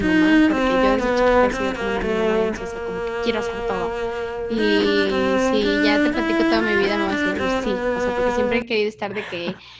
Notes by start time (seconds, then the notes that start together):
0.01 D#4
0.51 C4
0.99 B3
1.52 C4
1.75 A#3
2.02 A3
2.56 A#3
4.58 D#4
4.84 D4
5.10 C4
5.64 D4
6.13 E4
6.60 F4
6.87 E4
7.10 D4
7.38 C4
7.63 B3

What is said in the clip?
mamá, porque yo desde chiquita he sido como una niña muy ansiosa, como que quiero hacer todo. Y si ya te platico toda mi vida, me vas a decir sí. O sea, porque siempre he querido estar de que